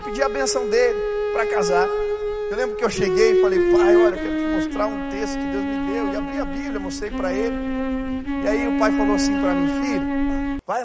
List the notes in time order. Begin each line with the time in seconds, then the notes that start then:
0.00 G#4
2.95 F#4
3.53 F4
4.14 D#4
4.70 C#4
7.11 C4
8.25 C#4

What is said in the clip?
pedi a benção dele para casar. Eu lembro que eu cheguei e falei, pai, olha, eu quero te mostrar um texto que Deus me deu. E abri a Bíblia, mostrei para ele. E aí o pai falou assim para mim, filho, vai